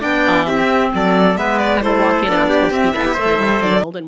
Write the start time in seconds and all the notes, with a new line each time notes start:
0.00 B3 D4 D5 G5
0.45 C4 G4 E5
0.94 F#3 A4 D5
1.35 G#3 B3 B4 E5
1.58 D5
1.80 A3 E4 A4 C5
2.27 B3 D4 D5
2.49 G4
2.70 C4 E5
2.92 B3 E4 A4
3.05 G4
3.13 A3 A4 C5
3.37 G3
3.60 F#3 D5